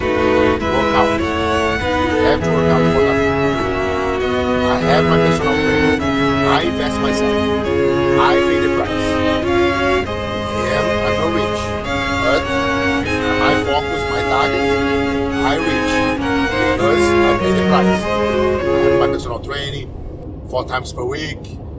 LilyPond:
<<
  \new Staff \with { instrumentName = "violin" } { \time 4/4 \tempo 4 = 100 b'4 e''4 fis''2 | e''2. dis''4 | e''4 fis''4 e''4 dis''4~ | dis''8. cis''2 dis''4 f''16~ |
f''8. dis''2. f''16~ | f''8. fis''4 gis''16 fis''8. f''4~ f''16~ | f''4. fis''8 gis''4 fis''4 | f''4 dis''2 cis''4 | }
  \new Staff \with { instrumentName = "violin" } { \time 4/4 fis'4 b'4 cis''4 b'8 a'8 | gis'2 fis'2 | gis'4 a'4 gis'2~ | gis'2.~ gis'8. cis''16~ |
cis''8. c''2. cis''16~ | cis''4.~ cis''16 gis'2~ gis'16~ | gis'2. ais'8 c''8 | cis''4. c''16 ais'16 c''4 gis'4 | }
  \new Staff \with { instrumentName = "viola" } { \time 4/4 dis'4 e'2 dis'4 | b4 cis'2 b4~ | b4 c'4 cis'4 c'4~ | c'8. f'2 dis'4 f'16~ |
f'16 fis'8 gis'2.~ gis'16~ | gis'8. cis'4 dis'4 cis'4~ cis'16~ | cis'2 dis'4 cis'8 dis'8 | f'4 ais'4 gis'8 fis'8 f'4 | }
  \new Staff \with { instrumentName = "cello" } { \time 4/4 a4 gis4 a4 b4 | e4 cis4 ais4 b4 | e4 dis4 cis4 gis4~ | gis8. cis4 cis'4 c'4 cis'16~ |
cis'8. gis2. cis'16~ | cis'8. ais4 c'4 cis'4~ cis'16~ | cis'2 c'4 ais4 | gis4 fis4 gis4 cis4 | }
>>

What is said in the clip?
workout. You have to work out four times per week. I have my personal training. I invest myself. I pay the price. And I'm not rich. But uh, my focus, my target, I reach because I pay the price. I have my personal training four times per week.